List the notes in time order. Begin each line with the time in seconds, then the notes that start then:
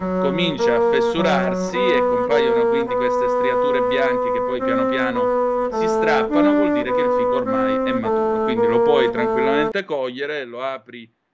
0.00 F#3
0.57 A#3
1.17 F#3
1.72 B3
2.28 A#3
2.86 B3
4.59 C4
5.12 B3
5.71 A3
6.28 D4
6.86 B3
7.44 C4
8.02 A3
8.55 A#3
9.14 A3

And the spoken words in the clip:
comincia a fessurarsi e compaiono quindi queste striature bianche che poi piano piano si strappano, vuol dire che il fico ormai è maturo. Quindi lo puoi tranquillamente cogliere, lo apri